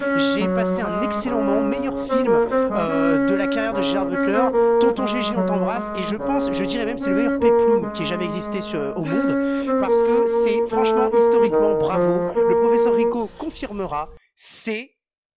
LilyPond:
\new Staff \with { instrumentName = "bassoon" } { \time 4/4 \tempo 4 = 146 cis'4 fis4 gis4 cis4~ | cis4 c'8 ais8 c'8 gis8 cis'4~ | cis'4 cis4 cis'8 c'8 ais4 | gis4 fis4 gis4 cis4~ |
cis4 cis'4 ais4 gis4~ | gis2 cis'4. c'8 | ais2 a4 ais4 | dis4 f4 ais2 | }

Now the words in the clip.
J'ai passé un excellent moment, meilleur film euh, de la carrière de Gérard Butler. Tonton GG, on t'embrasse, et je pense, je dirais même, c'est le meilleur péplum qui ait jamais existé sur, au monde, parce que c'est franchement historiquement bravo. Le professeur Rico confirmera, c'est